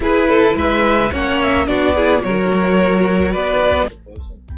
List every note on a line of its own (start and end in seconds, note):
0.00 0.53 E4
0.00 1.10 E4
0.00 0.28 G#4
0.00 0.57 B4
0.28 0.56 A4
0.55 1.10 G#3
0.55 1.11 B4
0.55 1.13 E5
1.11 1.67 A#3
1.11 1.67 C#4
1.11 1.67 C#5
1.11 1.41 F#5
1.42 1.67 E5
1.67 2.23 B3
1.67 1.95 D4
1.67 1.94 F#4
1.67 2.22 D5
1.94 2.20 E4
1.94 2.22 G#4
2.20 3.35 F#3
2.20 3.87 F#4
2.20 3.31 A#4
2.20 3.33 C#5
3.31 3.88 B3
3.31 3.87 B4
3.31 3.88 D5